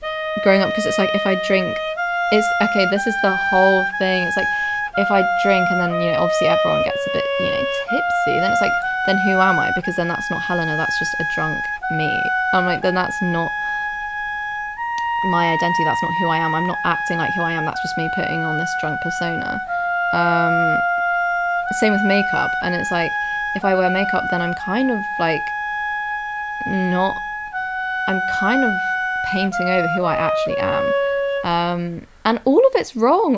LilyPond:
\new Staff \with { instrumentName = "clarinet" } { \time 4/4 \tempo 4 = 61 dis''2 f''4 g''4 | gis''4 f''4 dis''4 cis''4 | f''4 fis''4 gis''2 | fis''4 gis''2 ais''4~ |
ais''4 gis''4 fis''2 | f''2 fis''4 gis''4 | fis''4 gis''2. | fis''2 f''8 dis''8 cis''4 | }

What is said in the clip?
growing up because it's like if I drink, it's okay, this is the whole thing. It's like if I drink and then, you know, obviously everyone gets a bit, you know, tipsy, then it's like, then who am I? Because then that's not Helena, that's just a drunk me. I'm like, then that's not my identity, that's not who I am. I'm not acting like who I am, that's just me putting on this drunk persona. Um, same with makeup, and it's like, if I wear makeup, then I'm kind of like not, I'm kind of painting over who I actually am. Um, and all of it's wrong.